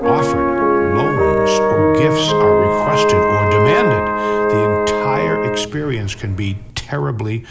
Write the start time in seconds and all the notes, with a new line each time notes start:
0.00 A#3 C#4 F4 C#5
0.58 G#3
1.14 G3 D#4 A#4
1.74 D#3
2.27 G#3 G#4 C5